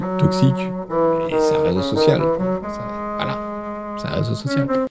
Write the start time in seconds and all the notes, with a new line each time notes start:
0.00 F#3
0.89 E3
1.29 D#3
1.74 C#3
1.94 D#3
2.17 E3
2.38 F#3
2.61 G#3
4.44 C#4
4.67 C4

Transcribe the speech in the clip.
toxique? Et c'est un réseau social. voilà, c'est un réseau social.